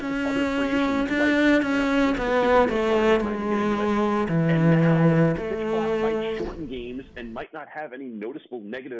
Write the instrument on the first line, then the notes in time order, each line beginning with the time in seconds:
cello
0.00 C#4
1.09 D4
1.61 C#4
2.17 B3
2.68 A3
3.20 G#3
4.28 E3
5.37 A3